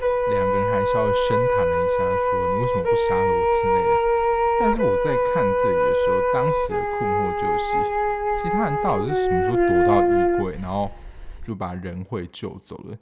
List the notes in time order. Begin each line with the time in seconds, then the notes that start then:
0.00 B4
2.84 A#4
4.78 B4
6.69 G#4
9.06 F#4
9.52 F4